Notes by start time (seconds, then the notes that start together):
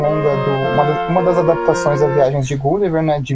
0.00 G#3 G#4 C5 D#5
0.30 F#3
0.59 F3 A4 F5
1.14 A#3 F4 C#5
1.45 A#4
1.71 F3 C5
1.98 A4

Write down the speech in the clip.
longa do uma das, uma das adaptações das Viagens de Gulliver, né, de